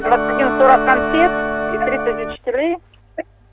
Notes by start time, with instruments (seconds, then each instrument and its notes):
0.00 bassoon D3, clarinet A3, oboe F#4, flute D5